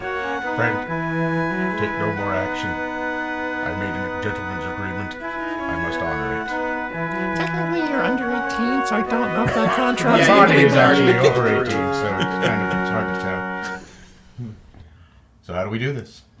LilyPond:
<<
  \new Staff \with { instrumentName = "clarinet" } { \time 4/4 \tempo 4 = 139 fis''2 gis''2~ | gis''4 fis''2.~ | fis''1 | gis''2 fis''2 |
gis''2 fis''2~ | fis''4 dis''4 e''4 dis''4 | cis''2 dis''4 f''4 | fis''1 | }
  \new Staff \with { instrumentName = "trumpet" } { \time 4/4 cis''4 b'2.~ | b'1~ | b'1~ | b'4 cis''2 b'4~ |
b'2. cis''16 ais'16 cis''8~ | cis''4 b'4 cis''4 b'4~ | b'4 ais'4 b'8 ais'8 gis'4 | ais'1 | }
  \new Staff \with { instrumentName = "saxophone" } { \time 4/4 fis'8 cis'8 dis'4 e'2~ | e'4 dis'2.~ | dis'1 | e'2. dis'4 |
e'2 dis'4 cis'4 | fis'1 | gis'4 fis'2 cis'4~ | cis'1 | }
  \new Staff \with { instrumentName = "cello" } { \time 4/4 ais4 b4 e4. fis8 | gis8 e8 b2.~ | b1 | e'8 dis'8 cis'8 b8 a4 b4 |
e8 fis8 e4 b4 ais4~ | ais4 b4 ais4 b4 | e4 fis4 b,4 cis4 | fis1 | }
>>